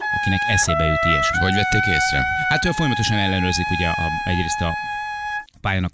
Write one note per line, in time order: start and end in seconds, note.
0.00 0.66 G#5
0.67 1.33 E5
1.33 2.63 F#5
2.63 5.44 G#5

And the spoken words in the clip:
akinek eszébe jut ilyesmi. Hogy vették észre? Hát ő folyamatosan ellenőrzik ugye a, egyrészt a pályának